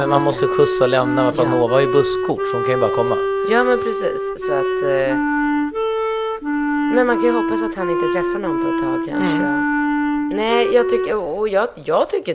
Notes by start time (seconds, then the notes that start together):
0.00 E4
0.34 F#4
0.99 D4
1.33 E4
1.64 F#4
2.35 G4
4.38 F#4
5.04 D4
5.71 A4
6.41 D4
7.06 E4
7.77 F4
8.41 E4
9.08 D4
10.48 G4
10.75 F#4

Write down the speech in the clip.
men man måste skjutsa och lämna. Varför Ja. Nova har ju busskort, så hon kan ju bara komma. Ja, men precis. Så att... Eh... Men man kan ju hoppas att han inte träffar någon på ett tag kanske. Mm. Nej, jag tycker... Och jag, jag tycker